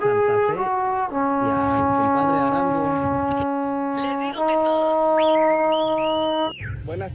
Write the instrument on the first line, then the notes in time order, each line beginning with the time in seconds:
trombone
0.00 G#4
0.56 F#4
1.10 C#4
4.35 D#4